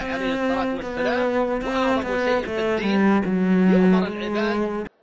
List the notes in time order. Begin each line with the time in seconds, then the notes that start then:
0.00 C4
0.81 B3
1.61 C4
2.02 B3
2.45 A3
2.82 G3
3.25 F#3
4.04 G#3